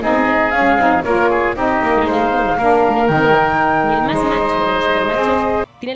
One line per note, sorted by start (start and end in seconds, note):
0.00 0.53 C4
0.00 0.51 D#4
0.00 1.04 G#4
0.00 0.51 D#5
0.51 0.78 C#4
0.51 0.76 C#4
0.51 1.02 F5
0.76 1.02 C4
0.76 1.04 D#4
1.03 1.55 A#3
1.03 1.54 F4
1.03 1.29 A#4
1.03 1.54 C#5
1.29 1.55 G#4
1.54 1.81 C4
1.54 2.57 D#4
1.54 2.06 G4
1.54 2.07 D#5
1.82 2.06 A#3
2.06 2.57 G#3
2.06 2.57 C5
2.06 3.07 F5
2.57 3.09 A#3
2.57 3.07 D4
2.57 4.11 A#4
3.07 4.11 D#3
3.07 5.12 D#4
3.07 4.10 G5
4.11 5.14 G#3
4.11 5.64 C5
4.11 5.64 D#5
5.13 5.64 C4
5.13 5.64 G#4